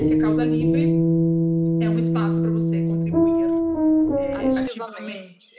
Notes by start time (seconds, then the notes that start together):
0.00 D#3
0.59 E3
3.13 E4
3.74 D#4
4.09 C#4
4.42 C4